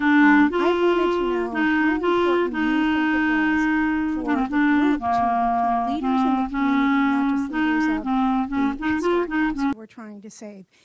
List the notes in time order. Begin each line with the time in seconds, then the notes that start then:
0.00 D4
0.50 F4
1.52 D#4
2.00 F4
2.51 D#4
4.25 D4
4.34 C4
4.49 D4
4.99 A#3
5.99 C4
6.50 C#4
7.49 D#4
8.02 C4
8.47 C#4
8.79 D#4
9.00 F4
9.27 D#4
9.53 C#4